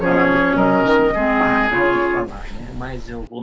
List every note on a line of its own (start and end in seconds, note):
0.00 0.55 F3
0.00 1.14 C#4
0.00 0.56 G#4
0.00 0.56 C#5
0.55 0.84 F#3
0.55 1.13 A#4
0.55 1.70 D#5
0.84 1.12 D#3
1.13 1.69 G#3
1.13 1.70 C4
1.13 2.27 G#4
1.69 2.26 C#3
1.69 2.26 F4
1.69 2.27 C#5